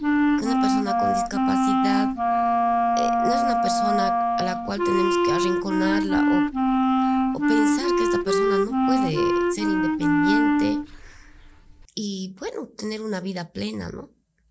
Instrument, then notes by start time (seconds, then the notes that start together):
clarinet
0.00 D4
0.42 C4
0.84 A#3
1.32 C4
2.15 A#3
4.76 F4
5.64 D#4
6.06 D4
6.52 C4
7.37 D4
7.80 F4
8.24 G4
8.67 C4
9.12 F4
9.55 D#4
9.97 D4